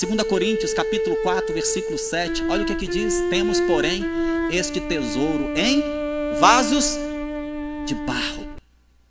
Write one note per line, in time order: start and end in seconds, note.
0.01 2.24 A4
2.24 2.82 E4
2.86 4.00 F4
4.00 4.55 E4
4.55 8.55 D4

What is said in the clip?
2 Coríntios, capítulo 4, versículo 7, olha o que aqui diz: Temos, porém, este tesouro em vasos de barro